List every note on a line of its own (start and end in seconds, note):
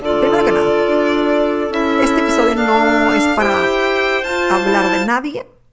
0.00 0.85 D3
0.00 1.71 F4
0.00 3.38 A4
0.00 1.72 D5
0.87 1.69 D4
1.69 2.54 C#4
1.69 2.53 E4
1.69 2.56 E5
2.53 3.38 D4
2.53 3.37 D4
2.53 3.40 F5
3.37 4.22 E4
3.37 4.23 G4
3.37 5.07 C5
3.37 4.23 G5
4.23 5.08 F4
4.23 4.62 F4
4.23 5.08 A5
4.62 5.04 E4